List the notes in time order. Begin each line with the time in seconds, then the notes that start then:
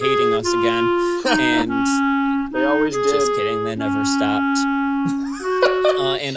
0.00 G#4
0.42 F4
1.23 D#4
1.66 C#4
2.51 D#4
2.90 G#4
3.76 C#4
5.40 F#4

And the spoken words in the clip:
hating us again, and they always did. Just kidding. They never stopped. uh, and